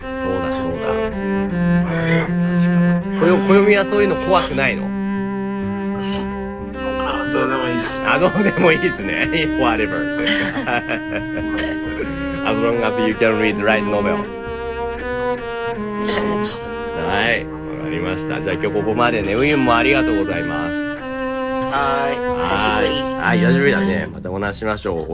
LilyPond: \new Staff \with { instrumentName = "cello" } { \time 4/4 \tempo 4 = 80 c'4 a8 g8 f8 e8 f4 | g4 c'4 g2~ | g4 c'8 d'8 e'8 c'8 f'4 | dis'4 d'4 dis'2 |
cis'4 b8 ais8 gis4 ais4 | b8 ais8 gis4 ais4 dis4~ | dis2 dis'4 d'4 | c'4 b4 c'4 f8 g8 | }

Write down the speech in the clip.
そうだ、そうだ。確かに。こよ、暦はそういうの怖くないの？あどうでもいいっす。あ、どうでもいいですね。whatever as long as you can read right novel. はい。わかりました。じゃあ今日ここまでね、ウユンもありがとうございます。はーい。久しぶり。はい、久しぶりだね。またお話しましょう。